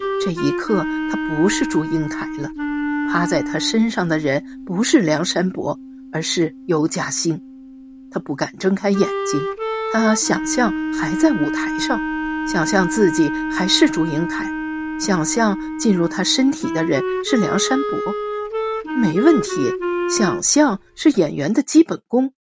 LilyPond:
\new Staff \with { instrumentName = "clarinet" } { \time 4/4 \tempo 4 = 94 g'8 f'8 dis'2. | d'2 c'2~ | c'1~ | c'2 g'4 a'4 |
dis'1~ | dis'1~ | dis'2 e'8 fis'8 gis'4~ | gis'4 a'8 dis'8 gis'8 fis'8 f'4 | }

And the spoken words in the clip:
这一刻他不是祝英台了，趴在他身上的人不是梁山伯，而是尤嘉兴。他不敢睁开眼睛，他想象还在舞台上，想象自己还是祝英台。想象进入他身体的人是梁山伯，没问题。想象是演员的基本功，